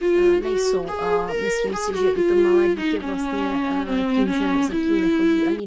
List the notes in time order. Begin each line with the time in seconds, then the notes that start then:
0.01 F4
0.42 F#4
0.87 G#4
1.28 A#4
1.72 G#4
1.93 F#4
2.15 F4
2.76 D#4
3.01 C#4
3.86 C4
4.26 C#4
4.71 E4